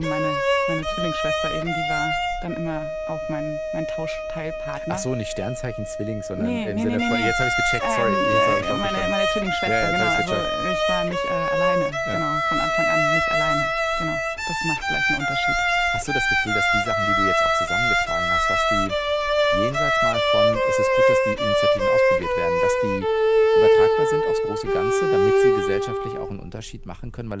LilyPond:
\new Staff \with { instrumentName = "violin" } { \time 4/4 \tempo 4 = 73 cis''4 dis''4 f''4 dis''4~ | dis''1~ | dis''8 f''4 cis''4 dis''4 f''8~ | f''8 dis''4 cis''4 e''4.~ |
e''4. a''8 g''8 f''4 g''8 | f''8 e''4 f''8 e''4 d''4 | e''8 d''8 c''4 d''8 c''8 b'4 | a'2 g'2 | }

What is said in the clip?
meine, meine Zwillingsschwester eben, die war dann immer auch mein, mein Tauschteilpartner. Ach so, nicht Sternzeichen Zwilling, sondern nee, im nee, Sinne nee, von, jetzt habe ich es gecheckt, sorry. Ähm, äh, meine, meine Zwillingsschwester, ja, genau. Also ich war nicht äh, alleine, ja. genau, von Anfang an nicht alleine, genau. Das macht vielleicht einen Unterschied. Hast du das Gefühl, dass die Sachen, die du jetzt auch zusammengetragen hast, dass die jenseits mal von, es ist gut, dass die Initiativen ausprobiert werden, dass die übertragbar sind aufs große Ganze, damit sie gesellschaftlich auch einen Unterschied machen können, weil